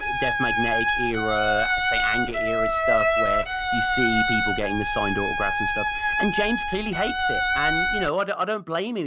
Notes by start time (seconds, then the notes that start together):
0.00 G#5
1.13 F#5
2.33 E5
3.45 F#5
4.62 G#5
6.91 F#5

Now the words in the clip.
Death Magnetic era, Saint Anger era stuff where you see people getting the signed autographs and stuff. And James clearly hates it. And you know, I don't, I don't blame him.